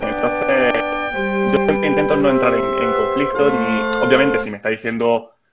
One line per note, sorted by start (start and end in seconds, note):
0.00 1.14 B3
0.00 1.12 D4
0.00 1.11 D5
0.00 2.23 G5
1.12 2.25 G3
1.12 3.34 G4
1.12 1.68 C5
1.69 2.24 B4
2.25 2.78 C4
2.25 4.46 C5
2.25 3.33 E5
2.78 3.33 B3
3.33 4.46 A3
3.33 4.45 A4
3.33 4.44 F5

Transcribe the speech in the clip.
Entonces, yo siempre intento no entrar en, conflicto, ni, obviamente, si me está diciendo